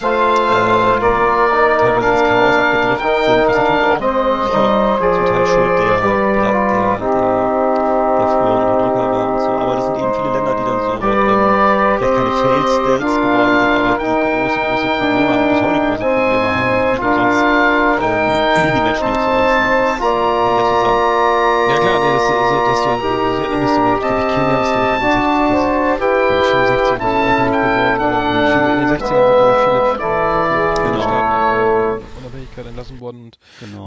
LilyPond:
<<
  \new Staff \with { instrumentName = "oboe" } { \time 4/4 \tempo 4 = 60 f''4 d''4 f''4 g''8 f''8 | dis''4 d''2 c''4~ | c''2. d''4 | dis''4 f''4 g''2 |
gis''4 f''4 g''4 a''4 | ais''1 | a''2 g''4 a''8 g''8 | fis''4 e''4 d''4 cis''4 | }
  \new Staff \with { instrumentName = "saxophone" } { \time 4/4 c''4 ais'2. | c''2 b'4 g'4~ | g'2 c''4 b'4 | c''4 ais'2. |
c''4 ais'2 c''4 | d''2. ais'4 | dis''4 d''8 c''8 b'4 a'4~ | a'4 b'4 a'8 gis'8 a'4 | }
  \new Staff \with { instrumentName = "trombone" } { \time 4/4 f'4. dis'8 d'4 dis'8 d'8 | c'8 dis'8 gis'4 g'8 f'8 dis'4~ | dis'2. g'4~ | g'4 f'4 dis'2~ |
dis'4 f'4 dis'2 | f'2. g'4~ | g'4 fis'4 g'4 e'4 | d'4 b4 e'2 | }
  \new Staff \with { instrumentName = "bassoon" } { \time 4/4 a4 ais2 dis4 | gis8 g8 f4 g4 c'4~ | c'2 gis4 g4 | c'4 d'4 dis'4 d'4 |
c'4 d'4 dis'4 c'4 | ais2. dis'8 d'8 | c'4 d'4 e'4 cis'4 | d'4 gis4 e4 a4 | }
>>